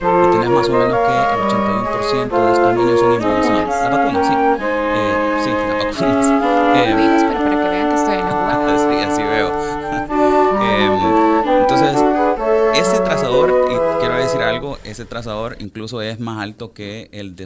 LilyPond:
<<
  \new Staff \with { instrumentName = "flute" } { \time 4/4 \tempo 4 = 131 c''4 cis''8 dis''8 f''4 dis''4~ | dis''4 f''4 cis''4 dis''4 | f''4 g''4 gis''2~ | gis''4 e''4 f''4 g''4 |
fis''1~ | fis''4. g''8 a''4 ais''8 a''8~ | a''4 g''4 fis''4 e''4~ | e''4 dis''4 e''2 | }
  \new Staff \with { instrumentName = "saxophone" } { \time 4/4 a'4 ais'8 c''8 cis''2~ | cis''4 c''4 ais'4 gis'4~ | gis'4 ais'4 c''2~ | c''4 gis'2 a'4~ |
a'1~ | a'2 d''2 | cis''4 b'4 a'8 b'8 cis''4~ | cis''4 b'2. | }
  \new Staff \with { instrumentName = "viola" } { \time 4/4 f'2 ais'2 | gis'4 f'2 dis'4 | cis'2 dis'2~ | dis'4 cis'4 d'4 e'4 |
d'1~ | d'2 fis'4 g'8 fis'8 | e'4 d'8 e'8 fis'8 gis'8 a'4~ | a'8 gis'8 fis'4 gis'2 | }
  \new Staff \with { instrumentName = "bassoon" } { \time 4/4 f4 ais4. gis8 g4 | gis4 a4 ais4 c'4 | cis'4 ais4 gis2~ | gis4 cis'4 b4 cis'4 |
d'2 d2~ | d2 d'4 g4 | a4 b8 cis'8 d'4 a4 | fis4 b4 e2 | }
>>